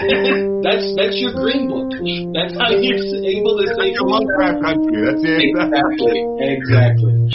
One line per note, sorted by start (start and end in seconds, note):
0.00 1.32 G3
1.32 1.98 C4
1.98 2.65 F3
2.68 3.32 G3
3.32 3.65 G#3
3.66 3.98 A#3
3.98 4.31 C4
4.34 4.65 D4
4.65 5.98 D#4
5.98 6.65 A#3
6.67 7.33 A#2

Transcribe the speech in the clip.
that's that's your green book. That's how you're able to say Your Lovecraft country. That's it. exactly, exactly.